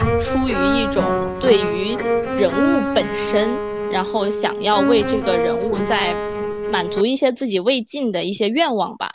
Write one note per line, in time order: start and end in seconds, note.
0.00 0.24 A#3
0.24 0.49 C4
0.52 0.97 C#4
0.97 1.47 F#3
1.49 1.99 G#3
2.00 2.24 A#3
2.24 2.49 C4
2.51 2.98 C#4
2.98 4.72 G#3
4.72 4.97 C#4
5.00 5.22 C4
5.22 5.72 A#3
5.76 7.01 G#3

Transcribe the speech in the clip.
出于一种对于人物本身，然后想要为这个人物在满足一些自己未尽的一些愿望吧。